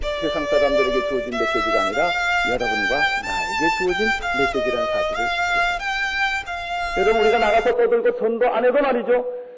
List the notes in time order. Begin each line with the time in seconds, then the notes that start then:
0.02 D5
1.31 E5
1.92 F5
2.59 G5
3.23 A5
3.88 G5
4.22 F5
4.53 D#5
5.14 F5
5.79 G5
6.46 F5